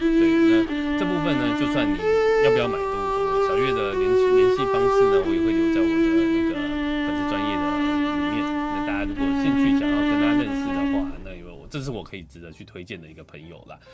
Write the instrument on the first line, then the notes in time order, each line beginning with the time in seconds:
viola
0.00 E4
0.69 D4
1.98 A4
2.61 G4
3.92 F#4
4.56 G4
5.24 E4
6.54 D4
9.16 C#4
9.81 D4
10.44 C#4